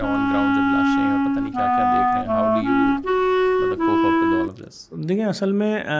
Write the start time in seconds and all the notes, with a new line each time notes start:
0.01 C#4
1.52 B3
2.25 A3
2.61 C#4
3.03 F#4
3.76 E4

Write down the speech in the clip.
آن گراؤنڈ جب لاشیں اور پتہ نہیں کیا کیا دیکھ رہے ہیں ہاؤ ڈو یو مطلب cope up with all of this دیکھیں، اصل میں،